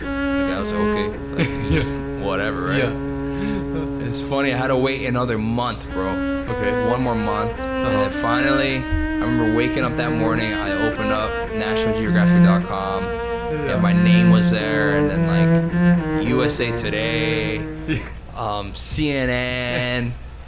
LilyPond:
\new Staff \with { instrumentName = "cello" } { \time 4/4 \tempo 4 = 107 cis'4 gis4 cis2~ | cis1~ | cis2~ cis8 cis'4 b8~ | b8 ais4 c'4 d'4 dis'8~ |
dis'4. dis4 dis'8 d'8 c'8 | ais8 a4 f4 ais4.~ | ais8 f4. d4 e4 | f8 dis8 d8 ais,8 dis2 | }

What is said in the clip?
The guy was like, okay. Like, Yeah. just- whatever, right? Yeah. And It's funny. I had to wait another month, bro Okay. one more month, Uh-huh. and then finally, I remember waking up that morning. I opened up NationalGeographic.com, Yeah. and my name was there, and then like USA Today, um, CNN,